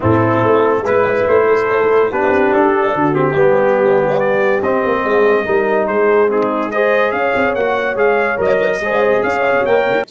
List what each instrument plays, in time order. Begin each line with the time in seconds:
0.00 tuba A2, trombone C4, horn E4, trumpet A4
0.42 tuba A3
0.81 tuba G#3, trombone E4, horn B4, trumpet B4
1.27 tuba A3, trumpet C5
1.47 horn A4
2.09 tuba B3, trombone D4, horn G4, trumpet B4
2.30 tuba C4
2.53 tuba D4, trumpet A4
2.95 tuba D3, horn F#4
3.13 trombone C4, trumpet G4
3.32 tuba G3, trombone B3, horn G4
4.19 trumpet D5
4.62 tuba C4, trombone C4, trumpet D#5
4.84 tuba A#3
5.04 tuba G#3, horn G#4
5.45 tuba G3, trombone D#4, horn A#4
5.87 tuba G#3, horn G#4, trumpet C5
6.28 trombone C4, horn D#4, trumpet G#4
6.71 trombone G#4, horn C5, trumpet D#5
7.11 tuba C#4, horn C#5, trumpet F5
7.35 tuba C4
7.54 tuba A#3, trombone F#4, trumpet F#5
7.95 tuba G#3, trombone G#4, trumpet F5
8.37 tuba F#3, trombone A#4, trumpet D#5
8.80 tuba G#3, trombone G#4, horn C5
9.23 tuba C#4, horn C#5, trumpet F5
9.65 tuba A#3, trombone A#4, trumpet G5